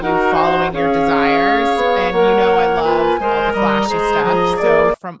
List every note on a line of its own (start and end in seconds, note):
0.00 0.71 D#4
0.00 0.72 F#4
0.00 0.35 A#4
0.00 0.71 F#5
0.35 0.70 C5
0.72 1.75 C#4
0.72 2.13 G#4
0.72 2.84 C#5
0.72 2.10 F5
1.75 2.11 B3
2.10 3.18 A#3
2.10 2.83 A#4
2.10 2.81 F#5
2.82 3.20 F4
2.82 3.19 B4
2.82 3.53 G#5
3.19 3.54 G#3
3.19 3.87 A#4
3.19 3.52 C5
3.52 3.89 G3
3.52 3.88 D#5
3.52 4.60 A#5
3.87 4.23 G#3
3.87 4.93 G#4
3.87 4.25 C5
4.23 4.58 F3
4.23 4.56 D#5
4.56 4.94 A#3
4.56 4.91 D5
4.56 4.94 D5